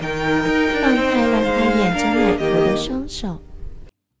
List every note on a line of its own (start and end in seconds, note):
0.00 0.45 D#3
0.00 1.92 D#4
0.00 0.96 A#4
0.00 1.43 G5
0.45 0.69 D#4
0.72 0.95 D4
0.95 1.18 C4
0.95 1.92 C5
1.18 1.42 A#3
1.43 1.91 G#3
1.43 2.37 F5
1.92 2.39 A#3
1.92 2.41 D4
1.92 2.15 A#4
2.15 2.39 G#4
2.37 2.87 D#3
2.37 2.89 A#3
2.37 2.87 G4
2.37 2.85 D#5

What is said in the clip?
放开了他掩着奶头的双手，